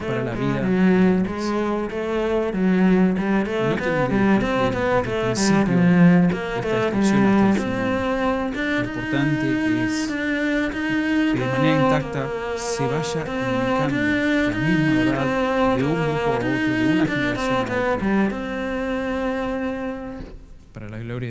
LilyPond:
\new Staff \with { instrumentName = "cello" } { \time 4/4 \tempo 4 = 95 a8 gis8 fis4 gis4 a4 | fis4 g8 a8 b8 g8 c'8 b8 | a8 g8 f4 ais8 a8 g4 | c'4. d'8 dis'2 |
d'4 dis'4 c'4 ais4~ | ais4 c'4 d'4 dis'4 | c'4 ais4 dis'4 d'8 c'8 | b8 g8 c'2. | }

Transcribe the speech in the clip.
para la vida de la iglesia. Y noten desde el principio de esta descripción hasta el final lo importante que es que de manera intacta se vaya comunicando la misma verdad de un grupo a otro, de una generación a otra, para la gloria